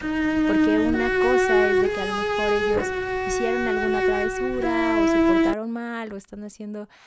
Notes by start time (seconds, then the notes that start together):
0.01 D#4
0.93 F#4
1.84 G#4
2.80 F#4
4.62 E4